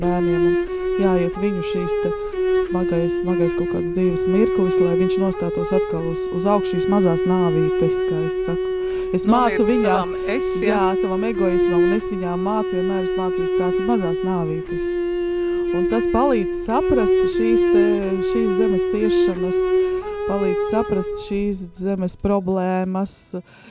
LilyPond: \new Staff \with { instrumentName = "viola" } { \time 4/4 \tempo 4 = 90 f'4 fis'4 gis'4. fis'8 | f'2 fis'2 | gis'4 fis'2.~ | fis'2 gis'4 fis'4~ |
fis'4 f'4 fis'2~ | fis'2 f'2~ | f'4 fis'4 f'4 fis'4~ | fis'8 f'8 fis'4 gis'2 | }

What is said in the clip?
bērniem un jāiet viņu šīs smagais, smagais kaut kāds dzīves mirklis, lai viņš nostātos atkal uz, uz augšu šīs mazās nāvītes, kā es saku. Es Noliet mācu viņām, es, jā. jā, savam egoismam, un es viņām mācu, vienmēr es mācu, tās mazās nāvītes. Un tas palīdz saprast šīs, te, šīs zemes ciešanas, uh, palīdz saprast šīs zemes problēmas,